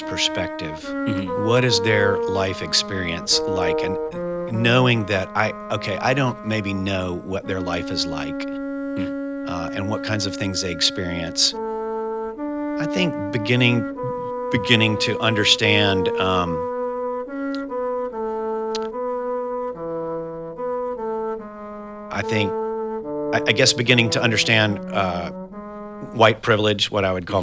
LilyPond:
\new Staff \with { instrumentName = "bassoon" } { \time 4/4 \tempo 4 = 73 dis'4 cis'8 b8 ais4 gis4 | dis4 f8 fis8 gis2~ | gis4 cis'2.~ | cis'2 a4 d'4~ |
d'8 cis'8 b2 ais4 | b4 cis'8 b8 a4 b4 | e4 b8 a8 gis4 a4 | d4 e4 fis4 gis4 | }